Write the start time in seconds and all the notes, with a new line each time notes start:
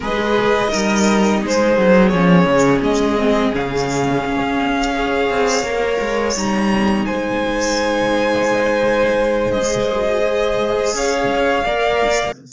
0.00 G#3 G#4 B4 D#5
0.69 G3 D#4 A#4
1.42 G#3 G#4 C5
1.77 F#3
2.08 F3 C#4 C#5
2.45 C#3
2.82 G#3 D#5
3.17 C4
3.52 C#3 C#4 F5
4.25 C#4
4.94 G#4 C#5
5.29 C4
5.62 A#3 A#4
6.00 G#3
6.35 G3 D#4 A#5
7.05 G#3 C5 G#5
9.51 G#4 D#5
10.93 C#4 C#5 F5
11.64 A#3 A#4 D5